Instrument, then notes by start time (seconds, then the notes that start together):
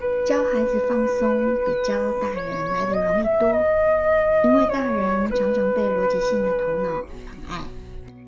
flute
0.00 B4
2.35 C#5
2.93 D#5
3.23 E5
3.52 D#5
4.69 C#5
5.29 B4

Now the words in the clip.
教孩子放松比教大人来的容易多，因为大人常常被逻辑性的头脑妨碍。